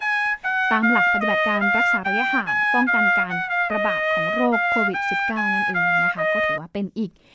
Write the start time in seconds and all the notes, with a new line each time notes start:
0.00 G#5
0.43 F#5
0.82 F5
1.20 D#5
1.60 F5
2.04 G5
2.46 G#5
2.86 F5
3.29 F#5
3.49 F5
3.70 D#5
4.51 F5
4.93 G5
5.35 G#5
5.74 F5
6.17 D#5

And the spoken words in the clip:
ตามหลักปฏิบัติการรักษาระยะห่าง ป้องกันการ ระบาดของโรคโควิด -19 นั่นเองนะคะ ก็ถือว่าเป็นอีก